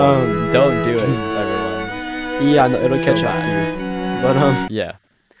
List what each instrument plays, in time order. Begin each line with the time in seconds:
0.00 cello E3, viola E4, violin G#4 E5
0.94 cello A3, violin C#5 F#5
1.87 cello B3, viola D#4, violin B4
2.79 cello E3, viola E4, violin G#5
3.29 viola D#4
3.73 cello F#3, viola C#4, violin F#5
4.22 violin A#4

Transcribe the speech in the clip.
Um, Don't do it, everyone. yeah, no, it'll So catch up to you. But um, Yeah.